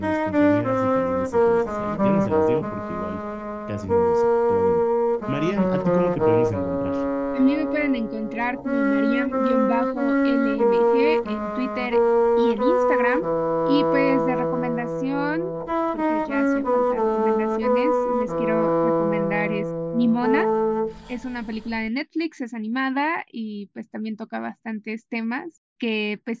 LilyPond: \new Staff \with { instrumentName = "bassoon" } { \time 4/4 \tempo 4 = 92 dis'8 d'8 c'4 ais8 gis8 g8 dis8 | gis2 ais2 | gis8 fis8 f8 dis8 cis2~ | cis4~ cis16 cis'4 c'4 cis'8.~ |
cis'16 ais4 gis4 ais4 b8.~ | b16 e2.~ e8. | e'8 dis'8 cis'8 b8 a4 b4 | e2. a4 | }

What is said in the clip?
de mis compañeras y también de sus redes sociales. Yo no se las digo porque igual casi no uso, pero bueno. Mariam, ¿a ti cómo te podemos encontrar? A mí me pueden encontrar como Mariam-LMG en Twitter y en Instagram. Y pues de recomendación, porque ya hacía falta recomendaciones, les quiero recomendar es Nimona. Es una película de Netflix, es animada y pues también toca bastantes temas que pues